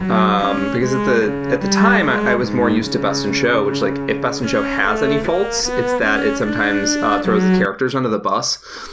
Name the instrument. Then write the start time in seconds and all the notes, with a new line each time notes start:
cello
0.00 F#3
0.41 C#4
0.81 G#3
1.24 C#3
1.60 G3
2.00 G#3
2.41 G#2
2.82 C#3
4.43 C#4
4.84 A3
5.27 A#3
5.63 B3
6.02 C#4
6.44 D4
7.24 F#3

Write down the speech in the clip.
Um, because at the at the time, I, I, was more used to Best in Show, which like if Best in Show has any faults, it's that it sometimes uh, throws the characters under the bus